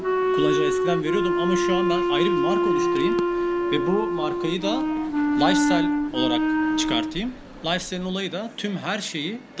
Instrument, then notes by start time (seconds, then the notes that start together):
clarinet
0.00 F#4
1.03 F4
4.58 D#4
5.09 D4
6.10 D#4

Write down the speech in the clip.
kullanıcılara eskiden veriyordum ama şu an ben ayrı bir marka oluşturayım ve bu markayı da Lifestyle olarak çıkartayım. Lifestyle'in olayı da tüm her şeyi